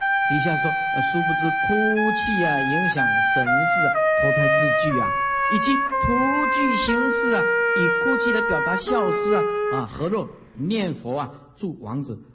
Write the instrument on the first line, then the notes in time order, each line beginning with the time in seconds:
trumpet
0.00 G5
1.95 G#5
2.96 G5
3.45 F5
3.94 D#5
4.90 C#5
5.91 C5
6.87 A#4
8.87 G#4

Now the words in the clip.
底下说，呃，殊不知哭泣啊，影响神识啊，投胎自具啊，以及图具形式啊，以哭泣来表达孝思啊，啊，何若？念佛啊，祝王子